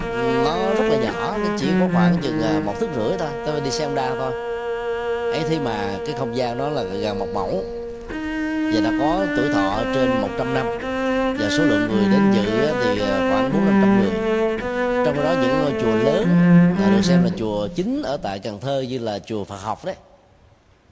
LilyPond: \new Staff \with { instrumentName = "cello" } { \time 4/4 \tempo 4 = 111 ais4 a4 ais8 gis8 fis8 f8 | dis4 ais2.~ | ais1~ | ais2. dis'4~ |
dis'4 d'4 c'4 ais4 | c'4 d'4 g4 a8 b8 | c'4 g4 a4 b4 | c'4 a4 f4 g8 f8 | }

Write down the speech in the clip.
nó rất là nhỏ, nó chỉ có khoảng chừng à, một thước rưỡi thôi, tôi đi xe đa thôi. Ấy thế mà cái không gian đó là gần một mẫu, và nó có tuổi thọ trên 100 năm. Và số lượng người đến dự thì à, khoảng bốn năm trăm người. Trong đó những ngôi chùa lớn được xem là chùa chính ở tại Cần Thơ như là chùa Phật học đấy,